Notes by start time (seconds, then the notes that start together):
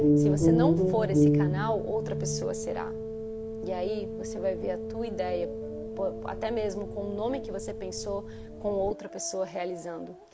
0.00 D3
0.40 E3
0.76 F#3
1.12 D3
1.48 A3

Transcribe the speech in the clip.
Se você não for esse canal, outra pessoa será. E aí você vai ver a tua ideia, até mesmo com o nome que você pensou, com outra pessoa realizando.